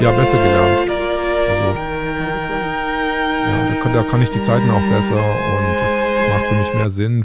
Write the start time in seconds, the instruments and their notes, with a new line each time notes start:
0.00 cello A3, viola F4, violin C5 F5
0.87 cello A#3, violin A#4 D5
1.74 cello D#3, viola D#4, violin G5
2.61 cello D#4
4.31 cello G3, violin A#5
5.15 cello G#3, violin C5 G#5